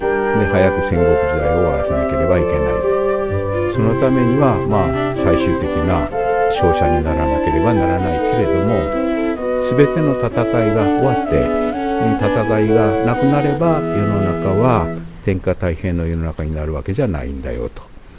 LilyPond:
<<
  \new Staff \with { instrumentName = "flute" } { \time 4/4 \tempo 4 = 128 g''2 f''2 | e''4 d''2. | c''2 e''4 d''8 c''8 | d''8 e''8 f''4 g''4 a''4~ |
a''8 g''8 fis''4 e''2 | dis''2 e''4 fis''4 | e''4 fis''4 gis''4 fis''4~ | fis''4 e''2. | }
  \new Staff \with { instrumentName = "horn" } { \time 4/4 ais'4 b'4 c''4 d''4~ | d''8 c''2~ c''8 b'4 | g'1~ | g'4 c''4 d''4 c''4 |
b'2.~ b'8 a'8 | b'2 a'2 | gis'4 a'4 b'8 gis'8 cis''4 | b'8 a'8 gis'2. | }
  \new Staff \with { instrumentName = "viola" } { \time 4/4 d'2 a'4 g'4~ | g'4 a'4 g'4. f'8 | e'2 c'8 d'8 e'4 | d'4 a'4 g'8 f'8 e'4~ |
e'4 dis'4 e'8 dis'8 e'4 | fis'2 e'4 d'8 cis'8 | b4 cis'4 d'8 e'4. | dis'4 b2. | }
  \new Staff \with { instrumentName = "tuba" } { \time 4/4 g2 a4 b4 | c'4 f4 g4 g,4 | c2. c'4 | b4 a4 b4 c'8 d'8 |
e'4 b8 a8 g4 c'4 | b2 cis'4 d'4~ | d'4 cis'4 b4 a4 | b4 e2. | }
>>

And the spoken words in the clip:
で早く戦国時代を終わらせなければいけないと。そのためには、まあ、最終的な勝者にならなければならないけれども全ての戦いが終わって戦いがなくなれば世の中は天下太平の世の中になるわけじゃないんだよと。